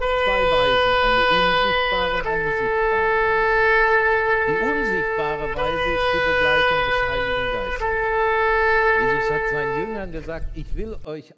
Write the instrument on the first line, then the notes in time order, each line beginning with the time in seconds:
oboe
0.00 B4
2.24 A4
5.57 B4
7.80 A4